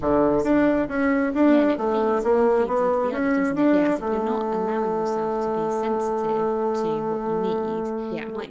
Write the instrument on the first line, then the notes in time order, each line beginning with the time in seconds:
bassoon
0.01 D3
0.43 D4
0.88 C#4
1.34 D4
1.77 A3
2.23 A#3
2.67 B3
3.11 C#4
3.55 D4
3.99 A3